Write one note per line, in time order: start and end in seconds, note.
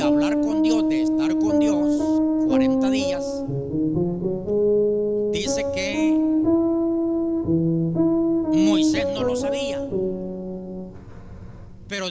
0.00 0.48 D4
0.48 1.48 D#4
1.48 1.97 D4
1.99 2.48 D#4
2.49 2.98 C4
2.98 3.47 C#4
3.47 3.69 C#3
3.69 3.94 D#3
3.94 4.19 F3
4.22 4.45 F#3
4.45 5.44 G#3
5.44 5.93 C#4
5.93 6.42 D#4
6.44 7.43 E4
7.44 7.94 E3
7.95 8.43 E4
8.43 8.93 D#4
8.93 9.18 C#4
9.18 9.39 B3
9.39 9.89 C#4
9.91 10.90 F#3